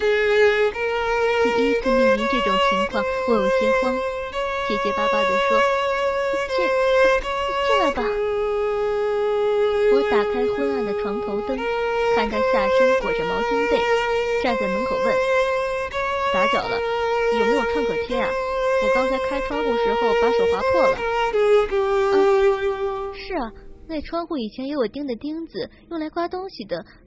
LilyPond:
\new Staff \with { instrumentName = "violin" } { \time 4/4 \tempo 4 = 83 gis'4 ais'4. c''8 cis''4 | c''2 cis''2~ | cis''4 c''4 cis''4 gis'4~ | gis'1 |
ais'4 c''4 ais'2 | c''2 cis''4 ais'4~ | ais'4 c''2 ais'4~ | ais'8 c''8 ais'8 gis'8 g'2 | }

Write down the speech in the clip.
第一次面临这种情况，我有些慌，结结巴巴的说：“进，进来吧。”我打开昏暗的床头灯，看他下身裹着毛巾被，站在门口问：“打搅了，有没有创可贴呀？我刚才开窗户时候把手划破了。”啊，是啊，那窗户以前也有钉的钉子，用来刮东西的，